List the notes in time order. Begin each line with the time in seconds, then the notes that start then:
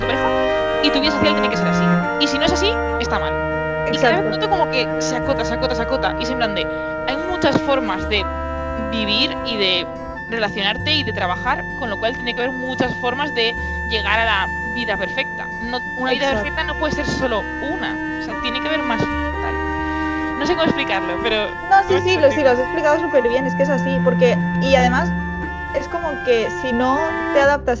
0.00 C4 D#4 G4 D#5
0.51 A#3
1.01 G#3 C5 F5
1.51 F3 G#4
1.99 A#3 D4 A#4
3.03 D#3 D#4 G5
7.10 D#4
8.15 C4 E4 C5
10.14 F3 F4 A5
16.27 F4
17.27 D#4
18.29 D4 D5 A#5
19.32 D#4 G4 C5
20.36 E4
21.35 F4 A5
23.38 F3
25.45 F4
25.89 G5
26.42 A5
26.93 E4 G4